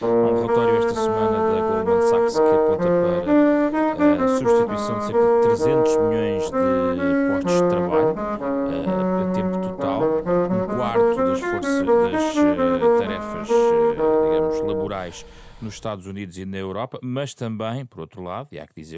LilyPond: \new Staff \with { instrumentName = "bassoon" } { \time 4/4 \tempo 4 = 129 ais,4 ais4 a2 | ais4 dis4 f4 d'4 | dis'8 d'8 c'8 ais8 gis4 ais4 | dis2 c'4 cis'4 |
f4 dis8 gis8 cis4 fis4~ | fis4 cis8 dis8 f8 fis8 gis8 ais8 | c'8 f'8 cis'8 ais8 dis'8 d'8 c'8 ais8 | gis4 ais4 dis2 | }